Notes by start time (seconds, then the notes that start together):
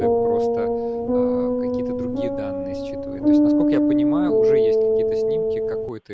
0.00 A#3
1.07 B3
2.14 C#4
3.22 D4
4.27 A3